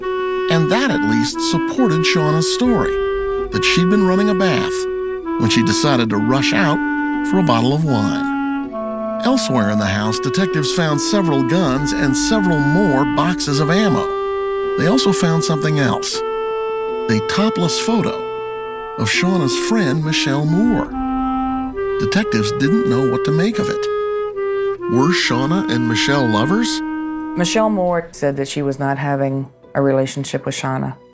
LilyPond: \new Staff \with { instrumentName = "clarinet" } { \time 4/4 \tempo 4 = 69 fis'4 d'8 e'8 fis'4 g'4 | fis'2 e'4 d'4~ | d'4 cis'4 a4. fis'8~ | fis'8 e'4 d'2 g'8~ |
g'2~ g'8 a'4.~ | a'2 f'4 dis'8 d'8 | c'4 g'8 gis'8 g'4 gis'4 | g'8 f'8 dis'2. | }